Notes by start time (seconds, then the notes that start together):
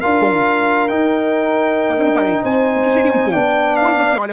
0.00 D4 F4 A#4 F5
0.88 D#4 G5
1.98 D4
2.42 C4 C5 G#5
3.31 B3 D4 D5 G5
3.76 F5